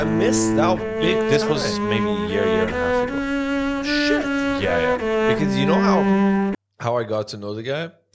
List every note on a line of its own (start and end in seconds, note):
0.00 0.77 A2
0.78 1.55 A3
1.55 2.29 G#3
2.29 2.67 A3
2.71 3.08 B3
3.08 3.85 C#4
3.85 4.22 D4
4.22 4.60 C#4
4.64 4.99 B3
4.99 5.37 A3
5.37 6.52 G3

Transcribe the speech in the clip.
I missed out big. Yeah, this time. was maybe a year, year and a half ago. shit. Yeah, yeah, because you know how how I got to know the guy.